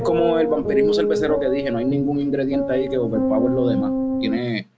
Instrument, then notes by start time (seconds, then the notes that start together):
tuba
0.00 A#3
0.63 G#3
1.27 C#4
1.89 C#3
2.51 C#4
3.14 C4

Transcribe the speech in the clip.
como el vampirismo cervecero que dije, no hay ningún ingrediente ahí que overpower lo demás. Tiene,